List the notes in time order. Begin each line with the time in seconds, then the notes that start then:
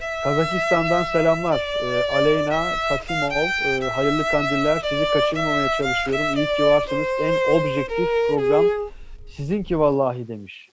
0.00 E5
1.51 D5
2.50 E5
3.07 F5
3.29 G5
3.81 E5
4.82 D5
5.35 E5
5.82 F5
6.12 E5
6.35 D5
6.86 C5
7.88 A#4
8.37 G#4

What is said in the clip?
Kazakistan'dan selamlar. Ee, Aleyna Kasimov, e, hayırlı kandiller. Sizi kaçırmamaya çalışıyorum. İyi ki varsınız. En objektif program sizinki vallahi demiş.